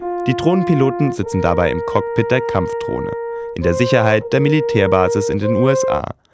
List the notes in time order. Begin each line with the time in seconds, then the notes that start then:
0.00 F4
1.22 A#4
3.60 C5
4.21 A#4
5.41 C5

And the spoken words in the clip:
Die Drohnenpiloten sitzen dabei im Cockpit der Kampfdrohne, in der Sicherheit der Militärbasis in den USA.